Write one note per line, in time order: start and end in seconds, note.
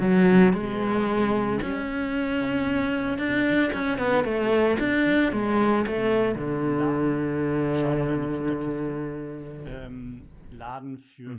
0.00 0.53 F#3
0.53 1.59 G#3
1.61 3.18 C#4
3.18 3.71 D4
3.72 3.98 C#4
3.98 4.24 B3
4.24 4.77 A3
4.79 5.32 D4
5.32 5.85 G#3
5.86 6.35 A3
6.35 9.66 D3